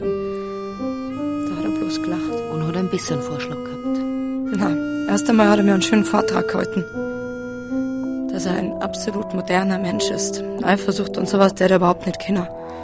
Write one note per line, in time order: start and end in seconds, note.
0.00 0.77 G3
0.79 1.16 C4
1.16 1.54 D4
1.55 2.28 D#4
2.28 3.05 A#3
3.07 3.83 B3
3.83 4.59 C4
4.59 5.36 D4
5.40 6.15 E4
6.15 6.92 A3
6.93 7.69 B3
7.69 8.46 C4
8.46 9.95 F#3
9.95 11.49 G3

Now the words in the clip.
Und da hat er bloß gelacht. Und hat ein bisschen Vorschlag gehabt. Na, erst einmal hat er mir einen schönen Vortrag gehalten. Dass er ein absolut moderner Mensch ist. Eifersucht und sowas, der er überhaupt nicht kennt.